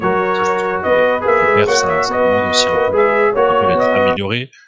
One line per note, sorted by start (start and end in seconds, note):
0.00 0.84 F#3
0.00 1.21 F#4
0.00 0.84 A#4
0.00 0.82 C#5
0.82 1.24 B3
0.82 1.65 B4
0.82 1.24 D#5
1.21 1.45 A#3
1.21 1.62 G#4
1.21 1.66 E5
1.46 1.66 G#3
1.65 2.07 A#3
1.65 2.91 F#4
1.65 2.07 C#5
1.65 1.87 F#5
1.88 2.09 E5
2.07 2.70 B3
2.07 3.32 B4
2.07 2.95 D#5
2.72 2.92 A#3
2.92 3.33 G#3
2.92 3.34 G#4
2.92 3.35 E5
3.32 3.73 A#3
3.32 4.17 F#4
3.32 3.94 C#5
3.32 3.77 C#5
3.73 4.15 B3
3.73 4.17 D#5
3.94 4.15 B4